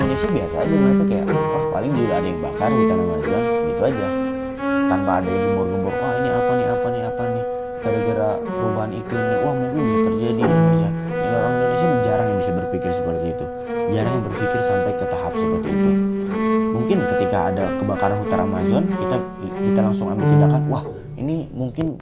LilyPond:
\new Staff \with { instrumentName = "double bass" } { \time 4/4 \tempo 4 = 92 gis4 g4 dis4 gis4 | a4 ais4 c'4 cis'4 | ais4 b2. | ais4 fis4 b4 a4 |
e4 b2.~ | b4 ais8 fis8 b4. a8 | g4 a4 b4 c'8 b8 | a8 g8 fis4 g4 d4 | }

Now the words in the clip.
Indonesia biasa aja ngeliatnya kayak wah paling juga ada yang bakar hutan Amazon gitu aja tanpa adanya gembor-gembor wah ini apa nih apa nih apa nih? Gara-gara perubahan iklim nih wah mungkin bisa terjadi di Indonesia. Ini orang Indonesia jarang yang bisa berpikir seperti itu. Jarang yang berpikir sampai ke tahap seperti itu. Mungkin ketika ada kebakaran hutan Amazon kita kita langsung ambil tindakan wah ini mungkin